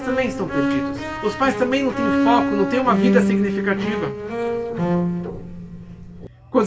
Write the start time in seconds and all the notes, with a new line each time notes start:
0.00 C4
0.48 C#4
0.98 D#4
1.44 G#3
1.92 C#4
2.85 G3
3.82 G#3
4.29 A#3
4.77 F3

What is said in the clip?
também estão perdidos. Os pais também não têm foco, não têm uma vida significativa. Quando